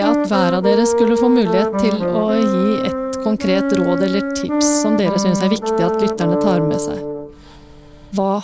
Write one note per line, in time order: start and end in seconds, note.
0.00 0.28 D4
0.31 0.59 C4
0.62 1.43 A#3
1.43 1.71 A3
1.71 1.98 G3
1.98 2.26 F3
2.26 3.37 C4
3.38 4.47 C#4
4.47 5.03 D4
5.03 5.58 G3
5.60 6.16 A3
6.16 7.27 D3